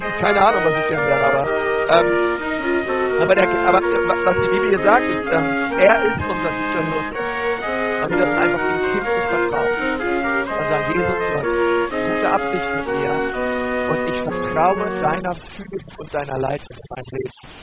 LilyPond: <<
  \new Staff \with { instrumentName = "trumpet" } { \time 4/4 \tempo 4 = 126 dis''8 f''8 fis''8 g''8 f''4 dis''4 | d''4 dis''2 f''4 | cis''2 dis''4 f''4 | g''4 gis''2 fis''4~ |
fis''4 f''4 fis''4 f''4 | fis''4 f''4 dis''4 f''8 dis''8 | cis''4 dis''4 f''4 fis''4 | dis''2 cis''2 | }
  \new Staff \with { instrumentName = "trumpet" } { \time 4/4 c''8 d''8 dis''4 d''4 ais'4~ | ais'2 a'8 ais'8 c''4 | ais'2 gis'2 | ais'4 c''2 cis''4 |
dis''4 ais'4. c''8 cis''8 c''8 | ais'4 gis'8 ais'8 c''2 | ais'4 gis'2 fis'4~ | fis'2 gis'4 fis'4 | }
  \new Staff \with { instrumentName = "viola" } { \time 4/4 gis'4 ais'4. gis'8 g'4 | f'4 dis'8 f'8 fis'4 f'4~ | f'4 fis'4 dis'4 cis'4~ | cis'4 dis'2 ais'4 |
gis'4 f'16 gis'16 f'8 fis'4 ais'8 f'8 | ais'8 dis'8 f'8 g'8 gis'4 a'4 | f'4 dis'4 cis'2 | b2. ais4 | }
  \new Staff \with { instrumentName = "bassoon" } { \time 4/4 gis4 dis4 ais4 dis4 | ais4 dis'8 cis'8 c'8 ais8 a4 | ais2 c'4 cis'4 | ais4 gis2 ais4 |
c'4 d'4 dis'4 ais4~ | ais8 c'8 cis'4 gis4 f4 | ais4 c'4 cis'4 ais4 | b2 f4 fis4 | }
>>